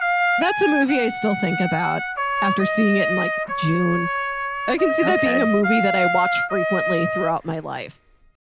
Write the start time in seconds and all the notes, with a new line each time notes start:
0.00 F5
0.41 G#5
0.88 F#5
2.16 C#5
2.59 D#5
3.48 C#5
4.78 D#5
5.63 F5
6.49 D#5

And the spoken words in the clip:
that's a movie I still think about after seeing it in like June. I can see that being a movie that I watch frequently throughout my life.